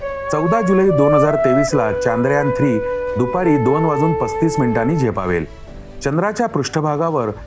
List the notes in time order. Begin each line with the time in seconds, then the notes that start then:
0.00 C#5
0.86 D5
1.26 E5
1.70 B4
3.41 A4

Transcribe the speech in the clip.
चौदा जुलै दोन हजार तेवीसला चांद्रयान थ्री दुपारी दोन वाजून पस्तीस मिनिटांनी झेपावेल. चंद्राच्या पृष्ठभागावर